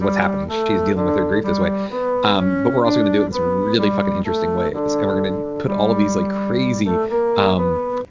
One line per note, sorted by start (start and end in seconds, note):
0.00 0.47 G3
0.48 0.94 A3
0.94 1.42 D3
1.43 1.90 G3
1.90 2.36 B3
2.36 2.83 C#4
2.83 3.30 D4
3.31 3.76 B3
3.76 4.23 G3
4.23 4.71 A3
4.72 5.66 D3
5.66 6.84 G3
6.84 7.08 A3
7.09 7.55 A#3
7.55 8.03 B3